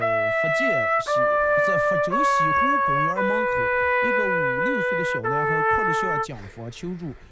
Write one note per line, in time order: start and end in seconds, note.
0.00 1.05 E5
1.06 2.10 D5
2.10 3.15 C#5
3.15 5.23 B4
5.23 6.28 A4